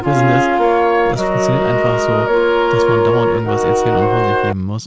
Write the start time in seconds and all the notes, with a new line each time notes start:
0.00 C#4 F4 G#4 F5
0.57 A#3 C#5
1.15 F#3 F#4 A#4 D#5
1.71 G#3
2.26 A#3 F4 C#5
3.43 D#3 F#4 F#5
4.00 C5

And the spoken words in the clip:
business. Das funktioniert einfach so, dass man dauernd irgendwas erzählen und von sich geben muss.